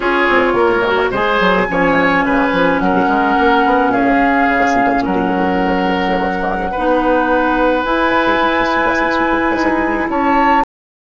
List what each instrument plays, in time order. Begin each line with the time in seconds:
0.00 bassoon C#4, clarinet F4, oboe G#4, flute C#5
0.29 bassoon C4
0.54 bassoon A#3, oboe A#4
0.85 clarinet F#4
1.10 bassoon G#3, clarinet G#4, oboe C5, flute G#5
1.40 bassoon F#3
1.68 bassoon F3, clarinet C#4, oboe C#5
2.25 bassoon C#3, oboe B4
2.52 bassoon F3
2.79 bassoon F#3, oboe A#4, flute F#5
3.07 bassoon G#3
3.38 bassoon A#3
3.65 bassoon B3
3.91 bassoon C#4, oboe G#4, flute F5
4.48 bassoon C#3
5.04 bassoon F#3, oboe A#4, flute F#5
6.71 clarinet D#4, oboe B4
6.77 bassoon B3
7.83 clarinet E4, bassoon E4, flute G#5
9.54 bassoon D#4
10.09 bassoon C#4, oboe C#5, flute A5